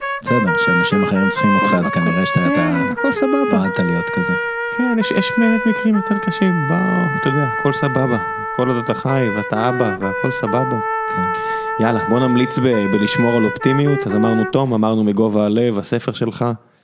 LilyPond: \new Staff \with { instrumentName = "trumpet" } { \time 4/4 \tempo 4 = 132 cis''8 c''8 ais'4 gis'8 ais'8 c''4 | cis''2 b'8 ais'8 gis'4 | ais'2. b'4~ | b'4 a'2.~ |
a'1 | b'4 fis'4 b'4 a'4~ | a'1 | b'2 a'8 g'8 fis'4 | }